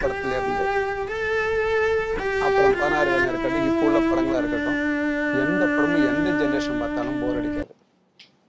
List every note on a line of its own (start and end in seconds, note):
0.01 1.08 G4
1.08 2.17 A4
2.19 2.73 G4
2.73 3.27 F4
3.27 4.36 E4
4.36 7.63 D4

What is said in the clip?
படத்துலேருந்து அப்புறம் பதினாறு வேலையாக இருக்கட்டும் இப்போ உள்ள படங்களாக இருக்கட்டும் எந்த படமும் எந்த ஜென்ரேஷன் பார்த்தாலும் போர் அடிக்காது.